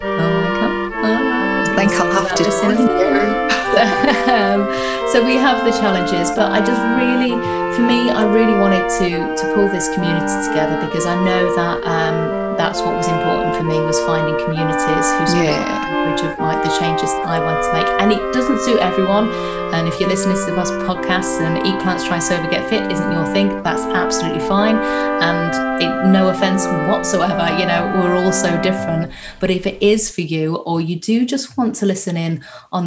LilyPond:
<<
  \new Staff \with { instrumentName = "flute" } { \time 4/4 \tempo 4 = 66 d''4 cis''4 d''8 e''8 f''4 | g''8 f''8 e''4 f''4 g''4 | a''4 f''4 g''2 | d''4 e''4 f''4 d''4 |
g''4 gis''4 g''4 f''4 | dis''4 d''2 c''4~ | c''4 b'4 a'4 d''4 | e''4 d''2 e''4 | }
  \new Staff \with { instrumentName = "oboe" } { \time 4/4 ais'4 a'4. cis''8 d''4~ | d''4 c''2 ais'4 | a'4 d''4 ais'2~ | ais'2 c''4 ais'4 |
d''4 c''4 ais'8 c''8 d''4 | c''2 b'4 g'4~ | g'2 e'4 g'4~ | g'4 a'4 g'2 | }
  \new Staff \with { instrumentName = "clarinet" } { \time 4/4 g'8 f'8 e'4 f'8 g'8 a'4 | g'2 c'8 d'8 e'4 | f'2 dis'4 d'4 | f'4 g'4 f'2 |
d'4 dis'8 f'8 g'4 gis'8 g'8~ | g'4 gis'4 g'8 f'8 e'4~ | e'4 d'4 c'4 d'4 | c'2 b4 g4 | }
  \new Staff \with { instrumentName = "bassoon" } { \time 4/4 g4 a8 g8 f8 e8 d8 c'8 | b4 c'8 ais8 a4 g4 | f4 ais4 dis4 g8 a8 | ais4 a8 g8 a4 ais4 |
b4 c'8 d'8 dis'4 b4 | c'4 f4 g4 c4~ | c4 g4 a4 b4 | c'4 f4 g4 c4 | }
>>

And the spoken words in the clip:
Oh my god! I think I'll have to um, so we have the challenges, but I just really, for me, I really wanted to to pull this community together because I know that um, that's what was important for me was finding communities who spoke yeah. the language of my, the changes that I want to make. And it doesn't suit everyone. And if you're listening to us podcasts and eat plants, try sober, get fit isn't your thing, that's absolutely fine. And it, no offense whatsoever, you know, we're all so different. But if it is for you, or you do just want to listen in on